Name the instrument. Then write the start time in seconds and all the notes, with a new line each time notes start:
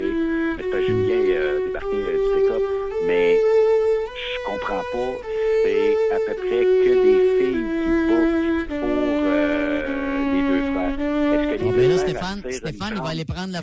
viola
0.00 E4
0.59 F#4
1.80 G4
2.91 A4
4.06 B4
5.23 A4
6.37 F#4
7.53 E4
8.68 D4
9.84 C#4
10.98 D4
11.58 F#4